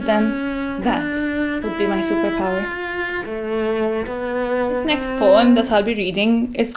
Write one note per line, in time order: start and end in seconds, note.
0.00 0.81 C#4
0.85 1.62 D4
1.62 2.43 E4
2.43 3.24 F4
3.25 4.06 A3
4.06 4.87 B3
4.88 5.69 C4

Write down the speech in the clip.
them, that would be my superpower. This next poem that I'll be reading is